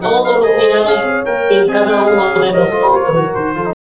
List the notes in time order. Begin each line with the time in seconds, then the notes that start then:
0.00 F#3 D#4 A#4 F#5
0.24 F5
0.42 G#3 G#4 C5 D#5
0.84 C#4 C#5 F5
1.02 C4
1.25 A#3 A#4 G5
1.66 C4 G#4 D#5 G#5
1.88 G5
2.06 C#4 F5
2.32 C#5
2.51 G3 A#4 D#5
2.70 A3 F4 C5
2.92 A#3 C#5
3.12 F#3 F#4 A#4
3.34 D#3 C5
3.55 F3 F4 A4
3.65 D#4